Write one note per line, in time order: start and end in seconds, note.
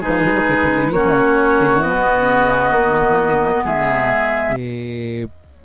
0.00 0.90 G#3
0.00 0.91 D#4
0.00 0.91 G#4
0.00 0.92 B4
0.90 1.81 A#3
0.90 1.84 C#4
0.90 3.63 F#4
0.90 1.82 C#5
1.81 2.71 B3
1.81 4.56 B3
1.81 3.64 D#5
2.71 3.62 A#3
3.63 4.56 G#3
3.63 4.54 G#4
3.63 4.56 E5